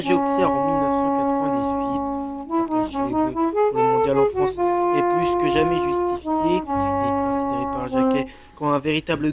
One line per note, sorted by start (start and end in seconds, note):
0.00 2.46 C#4
2.46 2.67 E4
2.67 2.88 D#4
2.89 3.10 C#4
3.10 3.30 D#4
3.32 3.52 E4
3.52 3.72 G#4
3.72 4.09 A4
4.09 4.30 G#4
4.31 4.51 F#4
4.53 6.18 F4
6.22 6.63 D#4
6.63 7.87 C#4
7.88 8.29 C4